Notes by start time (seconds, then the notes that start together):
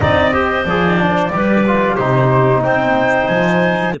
0.00 C4 D#4 D5 D#5
0.32 G4 C5
0.65 F3 G#4 D5
0.98 D4
1.31 G3 G4 B4
1.67 F4
1.95 C3 D#4 G4 C5
2.63 C4 C5 G5
3.27 F3 G#5